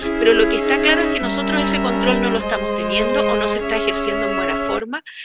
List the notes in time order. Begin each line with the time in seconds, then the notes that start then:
0.00 C#4 E4 G#4 E5
0.59 D#4
1.20 G3 C#4 A#4
2.38 G#3 G#4 C5 D#5
3.59 C#4 C#5 E5